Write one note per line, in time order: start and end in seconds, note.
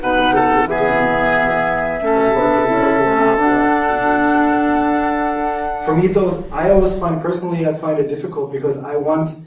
0.00 0.65 B2
0.00 0.66 D#4
0.00 0.35 B4
0.00 0.67 F#5
0.35 0.68 A4
0.65 2.00 E3
0.65 2.00 B3
0.65 2.04 G#4
0.65 3.37 E5
2.00 2.33 A3
2.00 2.34 C#4
2.00 6.09 A4
2.33 2.67 B3
2.33 2.65 D4
2.65 3.04 C#4
2.65 2.99 E4
3.04 3.36 A3
3.04 3.38 C#4
3.36 6.06 D4
3.36 6.08 D4
3.36 6.07 F#5